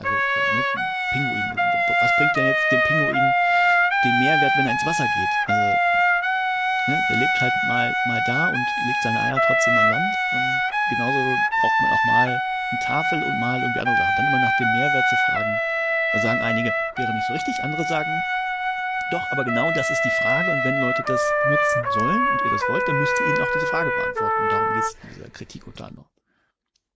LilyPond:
\new Staff \with { instrumentName = "trumpet" } { \time 4/4 \tempo 4 = 77 cis''4 fis''4 f''4 dis''4 | f''4 g''4 gis''4 f''4 | fis''2. gis''4 | e''8. fis''4 gis''4 a''4 fis''16~ |
fis''4.~ fis''16 g''4 fis''4 e''16~ | e''4.~ e''16 fis''2~ fis''16~ | fis''4 e''2 d''4 | cis''4 b'2 a'4 | }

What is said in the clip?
Also ne, Pinguin, was bringt denn jetzt dem Pinguin den Mehrwert, wenn er ins Wasser geht? Also ne, der lebt halt mal mal da und legt seine Eier trotzdem an Land und genauso braucht man auch mal eine Tafel und mal irgendwie andere Sachen. Dann immer nach dem Mehrwert zu fragen. Da sagen einige, wäre nicht so richtig. Andere sagen, doch, aber genau das ist die Frage. Und wenn Leute das benutzen sollen und ihr das wollt, dann müsst ihr ihnen auch diese Frage beantworten. Und darum geht es in dieser Kritik unter anderem.